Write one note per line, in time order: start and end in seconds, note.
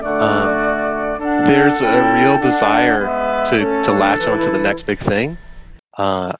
0.00 1.18 D3
0.00 1.19 A3
0.00 1.19 F#4
0.00 1.20 D5
1.18 1.77 D4
1.18 1.80 D4
1.18 2.97 A4
1.18 1.81 F#5
1.80 2.39 C#4
1.80 2.39 E4
1.80 2.40 G5
2.39 2.98 D4
2.39 2.99 F#5
2.98 3.57 G#3
2.98 3.57 B3
2.98 3.58 B4
2.98 3.57 E5
3.57 4.17 A3
3.57 3.89 C#4
3.57 4.79 A4
3.57 4.17 C#5
3.90 4.20 D4
4.18 4.78 E3
4.18 4.79 E4
4.18 4.77 B4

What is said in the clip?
um, there's a real desire to to latch on to the next big thing. Uh,